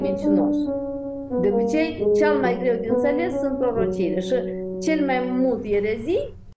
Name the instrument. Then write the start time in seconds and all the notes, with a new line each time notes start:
tuba
0.00 C#4
0.22 D4
0.65 C#4
1.30 B3
1.51 A#3
1.99 G#3
2.41 F#3
2.89 B3
3.30 C#4
3.76 F#3